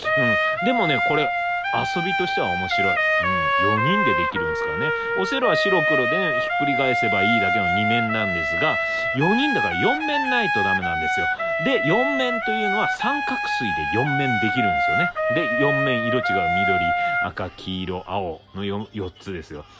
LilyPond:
\new Staff \with { instrumentName = "trumpet" } { \time 4/4 \tempo 4 = 111 dis''4 f''2 g''4~ | g''4 f''8 dis''8 cis''4 c''4 | ais'2 dis''2 | f''2. e''4~ |
e''4 gis''4 fis''8 gis''16 a''16 gis''4 | fis''4 e''2 fis''4 | gis''2 fis''4 f''4 | dis''2 f''2 | }